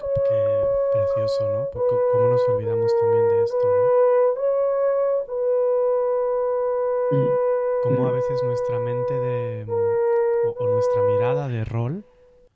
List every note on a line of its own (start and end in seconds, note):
0.00 1.74 C#5
1.74 2.62 B4
2.62 3.49 A#4
3.49 4.36 B4
4.36 5.24 C#5
5.27 9.67 B4
9.67 10.56 A#4
10.56 11.44 B4